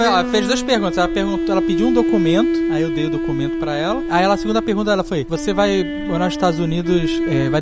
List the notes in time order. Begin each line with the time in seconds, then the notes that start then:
0.00 B3
0.75 E4
5.34 D4
6.84 E4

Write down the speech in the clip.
fe- ela fez duas perguntas. Ela perguntou, ela pediu um documento, aí eu dei o documento pra ela. Aí ela, a segunda pergunta dela foi: Você vai morar nos Estados Unidos, é, vai